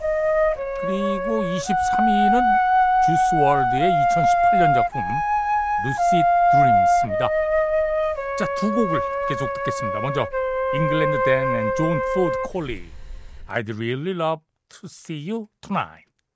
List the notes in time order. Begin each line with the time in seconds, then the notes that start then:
0.00 D#5
0.56 C#5
1.63 F#5
3.79 F5
4.91 G#5
5.97 F5
7.07 D#5
8.15 C#5
10.31 C5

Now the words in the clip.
그리고 23위는 주스 월드의 2018년 작품 Lucid Dreams입니다. 자, 두 곡을 계속 듣겠습니다. 먼저 잉글랜드 댄 앤 존 포드 콜리 I'd really love to see you tonight.